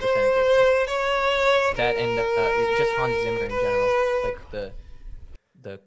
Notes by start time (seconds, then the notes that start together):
0.00 C5
0.87 C#5
1.75 A#4
3.49 B4